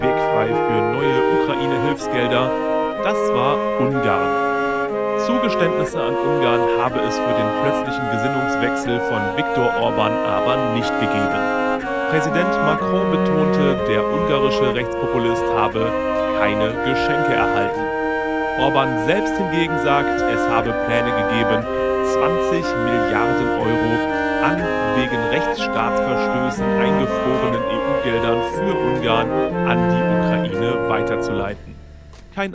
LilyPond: <<
  \new Staff \with { instrumentName = "clarinet" } { \time 4/4 \tempo 4 = 61 ais'2 dis''2 | f''4 dis''4 cis''4 dis''4 | f''4 fis''8 f''8 dis''4 f''4 | fis''8 f''8 dis''2 cis''4 |
dis''4 f''4 g''2 | f''4 g''4 dis''4 f''4 | g''4 gis''4 f''4 dis''4 | cis''4 c''8 cis''16 dis''16 c''4 ais'4 | }
  \new Staff \with { instrumentName = "saxophone" } { \time 4/4 g'8 gis'8 ais'4 gis'8 ais'8 c''4 | cis''4 c''4 ais'4 gis'4~ | gis'4 ais'4. gis'4. | cis''2 c''4 ais'4 |
c''4 ais'2.~ | ais'8 c''8 d''4 c''4. ais'8~ | ais'4 gis'8 ais'8 c''8 gis'8 ais'8 c''8~ | c''8 ais'4 a'16 g'16 a'4 f'4 | }
  \new Staff \with { instrumentName = "horn" } { \time 4/4 dis'8 f'8 g'8 f'8 dis'4 gis'4~ | gis'4. fis'8 f'4 dis'4 | cis'2 dis'2 | cis'4 ais'4 gis'4 f'4 |
dis'4 f'4 dis'2 | f'4 d'4 g'4 f'4 | dis'4. d'8 c'4 ais8 c'8 | cis'8 f'8 fis'8 c'8 f'8 dis'8 cis'4 | }
  \new Staff \with { instrumentName = "cello" } { \time 4/4 dis4 dis'8 cis'8 c'4 gis4 | cis'4 gis4 ais4 c'4 | cis'4 ais4 c'4 cis'8 c'8 | ais8 gis8 fis4 gis4 ais4 |
c'4 d'4 dis'2 | d'4 b4 c'4 d'4 | dis'8 d'8 c'8 ais8 gis4 g8 a8 | ais4 dis4 f4 ais,4 | }
>>